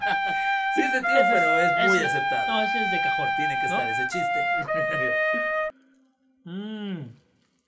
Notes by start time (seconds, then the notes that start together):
0.00 G5
1.02 F5
2.03 G5
4.11 F5
4.67 D#5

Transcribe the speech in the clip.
sí, ese tío, pero es muy ese- aceptado. No, ese es de cajón. Tiene que ¿no? estar ese chiste. Mm.